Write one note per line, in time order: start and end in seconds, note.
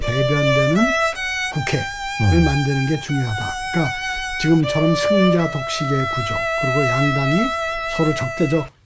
0.02 0.75 D5
0.75 1.14 E5
1.15 1.52 F#5
1.52 3.06 G5
3.08 4.62 F#5
4.63 5.38 D5
5.38 8.65 E5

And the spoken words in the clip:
대변되는 국회를 어. 만드는 게 중요하다. 그러니까 지금처럼 승자 독식의 구조 그리고 양당이 서로 적대적